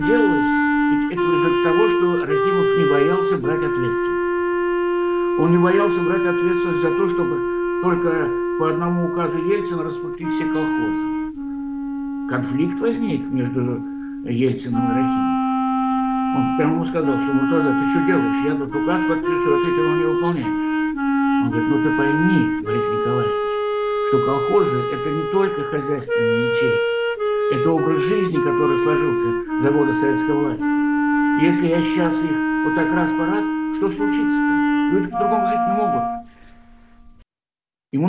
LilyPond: \new Staff \with { instrumentName = "clarinet" } { \time 4/4 \tempo 4 = 53 d'4 f'4 g'4 f'4~ | f'1~ | f'4 dis'4 cis'2~ | cis'4 c'2 cis'4~ |
cis'8 dis'8 f'4 dis'8 cis'8 dis'4 | gis'2. ais'4 | gis'8 fis'8 f'4 dis'4 d'4 | dis'2 d'4 ais4 | }